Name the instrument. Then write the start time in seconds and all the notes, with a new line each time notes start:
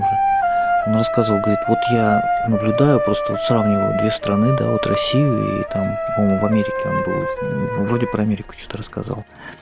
flute
0.00 G5
0.41 F5
0.81 E5
1.64 F5
2.50 D5
3.33 E5
4.21 D5
5.67 E5
6.50 C5
7.35 B4